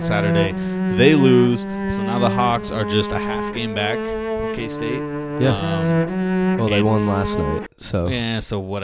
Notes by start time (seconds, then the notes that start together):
0.00 E3
0.49 F#3
1.50 G3
2.52 G#3
3.55 A3
4.57 D3
5.59 E3
6.07 F#3
6.60 G#3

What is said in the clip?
Saturday. They lose, so now the Hawks are just a half game back of K State. Yeah. Um, Well, they And- won last night, so Yeah, so what?